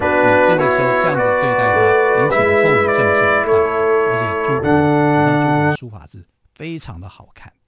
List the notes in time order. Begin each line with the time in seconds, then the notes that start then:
0.00 B3 D4 F#4 B4
0.58 E4 C#5
1.14 F#4 B4 D5
1.73 A3
2.31 G#3 E4 E5
2.87 D5
3.43 A3 A4 C#5
4.62 D3 D4 F#5